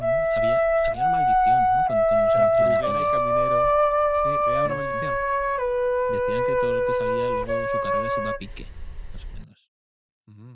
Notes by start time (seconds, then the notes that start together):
0.00 E5
0.94 F#5
1.88 E5
2.82 D5
4.68 C#5
5.58 B4
7.46 C#5